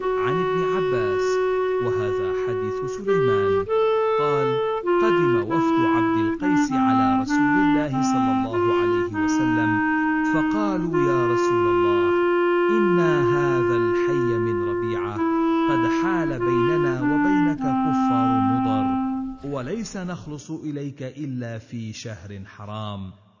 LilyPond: \new Staff \with { instrumentName = "clarinet" } { \time 4/4 \tempo 4 = 99 fis'1~ | fis'4 g'4 a'2 | f'4 e'4. d'8 c'4 | d'4 c'4 f'4 dis'4~ |
dis'2 f'2~ | f'1~ | f'4 e'2 f'4 | d'4 c'2. | }